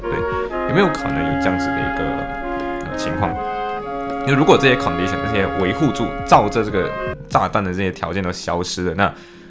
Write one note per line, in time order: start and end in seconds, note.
0.00 0.50 A#3
0.00 0.24 F4
0.00 0.49 A#4
0.00 0.48 C#5
0.24 0.48 F#4
0.49 0.96 C4
0.49 0.71 F4
0.49 3.34 G#4
0.49 0.96 D#5
0.71 0.95 D#4
0.96 2.39 C#4
0.96 1.91 C#4
0.96 2.88 F5
1.92 2.38 C#3
2.38 2.85 C#4
2.38 2.87 F4
2.87 3.34 C4
2.87 3.34 D#4
2.87 3.11 D#5
3.11 3.21 G#5
3.21 3.81 F#5
3.34 3.82 G#3
3.34 6.92 G#4
3.34 3.80 C5
3.80 6.66 C#4
3.80 6.66 C#5
3.80 6.67 F5
6.66 7.13 G#3
6.66 7.13 C5
6.66 7.13 D#5
6.95 7.13 F#4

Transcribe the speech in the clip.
对，有没有可能有这样子的一个呃情况？因为如果这些 condition 这些维护住，照着这个 炸弹的这些条件都消失了，那